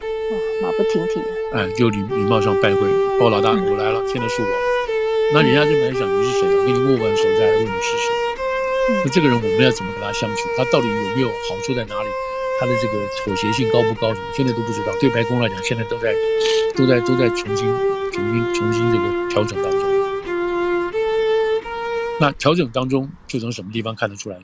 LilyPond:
\new Staff \with { instrumentName = "violin" } { \time 4/4 \tempo 4 = 86 a'2. g'4~ | g'2 b'4 a'4~ | a'8 g'4. a'4 ais'4 | c''4 ais'8 a'8 ais'2~ |
ais'4 c''2 ais'8 a'8 | ais'2. a'4 | f'4 g'4 f'2 | g'4 f'4 a'4 ais'4 | }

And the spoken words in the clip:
哇，马不停蹄啊！哎，就礼礼貌上拜会，包老大，我来了，现在是我了。那人家这边在想你是谁啊？我跟你握完手再来问你是谁。那这个人我们要怎么跟他相处？他到底有没有好处在哪里？他的这个妥协性高不高？什么现在都不知道。对白宫来讲，现在都在都在都在重新重新重新这个调整当中。那调整当中就从什么地方看得出来？